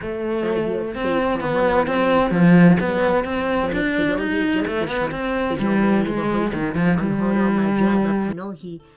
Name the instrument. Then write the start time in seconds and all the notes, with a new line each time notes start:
cello
0.01 A3
0.94 C4
1.40 B3
1.86 C4
2.30 F3
2.79 B3
3.24 C4
3.72 D4
4.18 D#4
4.67 A3
4.87 B3
5.10 C4
5.59 G3
6.05 G#3
6.53 D#3
6.74 F3
6.99 G3